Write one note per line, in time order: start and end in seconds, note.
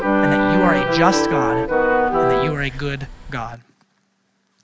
0.00 0.64 G3
0.00 0.84 D4
0.00 1.68 G4
0.00 1.27 B4
0.64 0.84 F#3
0.84 1.05 E3
0.84 1.68 E4
1.09 1.29 D3
1.27 1.68 C#3
1.27 1.66 A4
1.66 2.10 D#3
1.66 2.55 B3
1.66 2.10 F#4
1.66 2.08 B4
2.09 2.53 E3
2.09 2.54 E4
2.09 2.51 G4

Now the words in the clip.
and that you are a just God and that you are a good God.